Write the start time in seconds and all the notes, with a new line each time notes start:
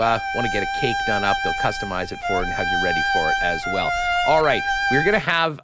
0.00 G5
2.21 F5
2.42 G5
3.62 F5
4.43 G5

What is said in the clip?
uh, want to get a cake done up, they'll customize it for it and have you ready for it as well. All right, we're going to have